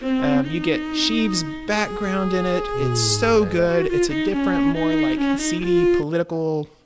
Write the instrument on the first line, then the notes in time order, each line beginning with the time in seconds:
viola
0.01 C4
0.44 D#4
1.71 G#4
3.67 F#4
3.89 F4
4.09 D#4
4.32 C#4
4.74 D#4
5.17 C#4
5.38 D#4
5.63 F4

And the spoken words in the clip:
Um, you get Sheev's background in it. It's so good. It's a different, more like seedy political